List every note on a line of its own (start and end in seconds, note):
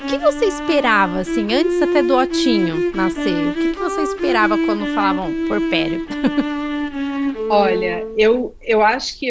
0.00 0.19 C#4
0.19 1.24 D4
1.26 1.47 E4
1.50 2.30 F4
2.30 2.72 E4
2.72 2.93 F4
2.94 3.15 E4
3.15 3.55 D4
3.55 3.76 E4
3.76 4.18 G4
4.19 4.39 F4
4.39 4.78 E4
4.78 5.20 D4
5.23 6.07 E4
6.08 6.91 D4
6.91 7.33 C#4
7.34 8.17 A3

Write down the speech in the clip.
que você esperava, assim, antes até do Otinho nascer? O que, que você esperava quando falavam porpério? Olha, eu, eu acho que